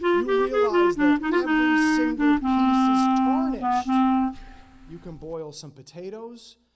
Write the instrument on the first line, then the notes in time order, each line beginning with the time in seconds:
clarinet
0.00 F4
0.25 G4
0.50 G#4
0.70 F4
0.94 D4
1.20 D#4
1.31 F4
1.43 D#4
2.15 D4
2.40 C4
3.58 B3
3.84 C4